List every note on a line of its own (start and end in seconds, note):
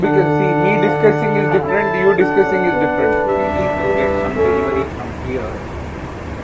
0.00 1.63 D3
0.00 1.62 D4
0.00 2.70 A4
0.00 1.64 F#5
1.62 2.16 C#4
1.62 2.16 E4
1.62 2.19 A5
2.16 2.43 D4
2.16 4.33 D4
2.16 3.27 F#5
2.43 2.70 C#4
2.72 2.98 B3
2.72 3.54 B4
2.98 3.25 A3
3.25 3.52 G3
3.25 4.89 E5
3.54 3.81 F#3
3.54 3.77 D5
3.77 4.35 G3
3.77 4.31 B4
4.34 4.89 A3
4.34 4.88 C#4
4.34 4.61 A4
4.61 4.89 G4